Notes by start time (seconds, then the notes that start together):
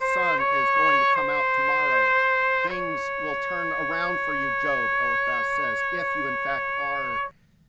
0.00 C5
0.38 C#5
1.15 C5
2.69 C#5